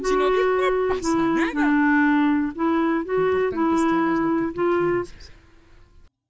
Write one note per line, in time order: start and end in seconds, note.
0.00 1.00 F#4
1.00 1.50 E4
1.52 2.53 D4
2.55 3.05 E4
3.05 3.52 F#4
3.52 4.53 E4
4.54 5.04 F4